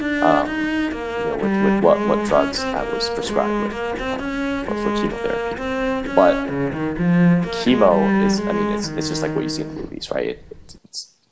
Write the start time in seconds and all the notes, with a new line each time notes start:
0.00 D4
0.46 D#4
0.91 A#3
1.41 G3
1.82 G#3
2.32 C#4
2.56 C4
2.76 A#3
3.28 G#3
3.71 A#3
3.99 C4
4.19 C#4
4.67 G#3
5.10 A#3
5.57 C4
6.06 C#4
6.48 C#3
6.72 D#3
6.98 F3
7.43 A#3
7.68 G#3
7.91 G3
8.37 G#3
8.84 D#3